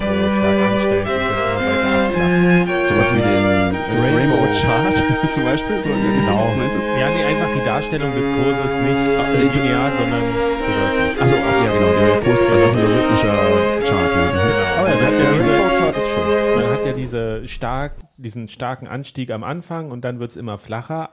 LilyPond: <<
  \new Staff \with { instrumentName = "violin" } { \time 4/4 \tempo 4 = 113 d''2 e''4 f''4 | gis''4 g''4 f''4 g''4~ | g''2. ais''4 | gis''2. f''4~ |
f''1 | g''4 f''4 dis''4 cis''4 | dis''2 f''4 fis''4 | gis''8 fis''8 f''4 dis''2 | }
  \new Staff \with { instrumentName = "violin" } { \time 4/4 b'2 c''2~ | c''4 cis''4 d''4 ais'4~ | ais'1 | c''2. gis'4~ |
gis'2. ais'4~ | ais'4 gis'8 ais'8 c''4 ais'4 | gis'8 ais'8 c''4 cis''2 | c''4 cis''4 c''2 | }
  \new Staff \with { instrumentName = "viola" } { \time 4/4 g'2. c'4 | f'2. dis'4~ | dis'1~ | dis'2. cis'4~ |
cis'1 | dis'4 f'8 g'8 gis'4 f'4 | dis'4 gis'2 ais'4 | dis'4 f'8 fis'8 gis'2 | }
  \new Staff \with { instrumentName = "cello" } { \time 4/4 g2 c'8 ais8 gis8 g8 | f4 ais2 dis'4~ | dis'2. g4 | gis2. cis4~ |
cis2 cis'8 c'8 ais4 | c'4 cis'4 gis4 ais4 | c'4 gis4 cis'4 ais4 | gis4 cis'4 gis2 | }
>>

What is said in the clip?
so stark ansteigt und dann immer weiter abflacht. Sowas wie den äh, Rainbow. Rainbow Chart zum Beispiel, so in der Genau. Richtung, meinst du? Ja, nee, einfach die Darstellung des Kurses nicht Ah, äh, die- linear, sondern logarithmisch. Ach so, auf, ja genau, der, der Kurs, also das ist ein Genau. logarithmischer Chart, ja. Mhm. Genau. Aber ja, man, der, ja der diese, Rainbow-Chart ist schön. man hat ja diese stark, diesen starken Anstieg am Anfang und dann wird's immer flacher,